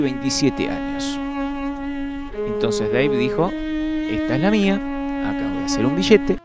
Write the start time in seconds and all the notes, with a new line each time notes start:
0.00 C#4
2.33 G#3
3.46 D#4
4.64 C#4